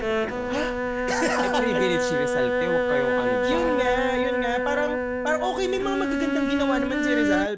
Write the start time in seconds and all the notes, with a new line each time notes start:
0.00 A3
0.29 B3
5.80 C#4
6.91 D4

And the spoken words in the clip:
Totoo. Ha? eh, privilege si Rizal. Te, huwag kayong ano dyan. Yun nga, yun nga. Parang, parang okay, may mga magagandang ginawa naman si Rizal,